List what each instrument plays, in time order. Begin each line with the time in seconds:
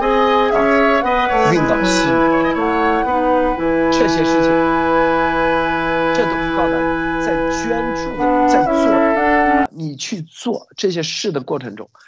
0.00 bassoon C4, clarinet G#4, oboe D#5, flute G#5
0.50 bassoon C#4, oboe C#5, flute E5
1.01 bassoon B3, clarinet B4, oboe D#5, flute F#5
1.28 bassoon A3, oboe C#5
1.53 bassoon G#3, clarinet E4, oboe B4, flute G#5
1.80 bassoon F#3
2.03 bassoon E3
2.31 oboe C#5
2.43 oboe D#5
2.54 bassoon A3, oboe C#5, flute F#5
3.03 bassoon B3, clarinet D#4, oboe B4
3.55 bassoon E3, clarinet E4, flute G#5
8.15 bassoon B3, clarinet D4, flute F#5
8.64 bassoon C#4, clarinet E4, flute E5
8.90 oboe A4
9.14 bassoon D4, clarinet D4, flute F#5
9.45 clarinet C#4